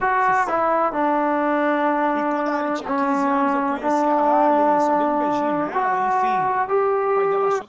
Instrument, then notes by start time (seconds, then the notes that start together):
trombone
0.00 F#4
0.47 E4
0.92 D4
2.87 C#4
3.81 D4
5.74 F#4
6.68 G4